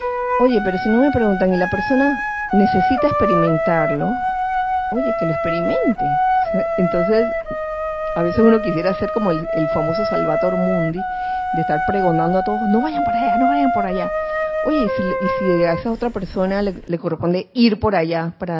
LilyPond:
\new Staff \with { instrumentName = "flute" } { \time 4/4 \tempo 4 = 121 b'4 fis''2 gis''4~ | gis''4 fis''4 d''4 e''4 | fis''2 e''2 | fis''4 e''2 dis''4~ |
dis''2. e''4~ | e''2 fis''2~ | fis''2 f''2 | dis''2 c''2 | }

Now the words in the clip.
Oye, pero si no me preguntan y la persona necesita experimentarlo, oye, que lo experimente. Entonces, a veces uno quisiera ser como el, famoso Salvator Mundi, de estar pregonando a todos, no vayan por allá, no vayan por allá. Oye, y si, y si a esa otra persona le, corresponde ir por allá para